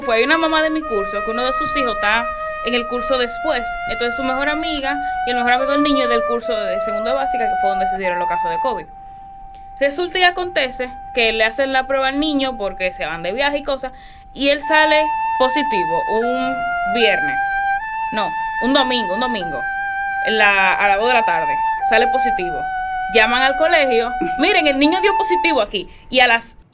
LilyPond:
\new Staff \with { instrumentName = "flute" } { \time 4/4 \tempo 4 = 75 cis''4 dis''2. | f''2 fis''4 d''4 | e''4 fis''4 a''4 g''4~ | g''1~ |
g''2~ g''16 a''4.~ a''16~ | a''16 f''4 g''4 a''4.~ a''16~ | a''16 g''2 a''4 g''8. | fis''2. a''4 | }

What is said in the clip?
fue. Hay una mamá de mi curso que uno de sus hijos está en el curso después. Entonces su mejor amiga y el mejor amigo del niño es del curso de segundo de básica, que fue donde se dieron los casos de COVID. Resulta y acontece que le hacen la prueba al niño porque se van de viaje y cosas, y él sale positivo un viernes. No, un domingo, un domingo. La, a las 2 de la tarde. Sale positivo. Llaman al colegio. Miren, el niño dio positivo aquí. Y a las